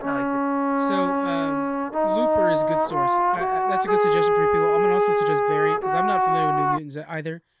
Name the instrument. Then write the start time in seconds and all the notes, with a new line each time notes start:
trombone
0.00 C#4
1.92 D#4
2.89 F4
3.38 F#4
3.87 G#4
5.82 F#4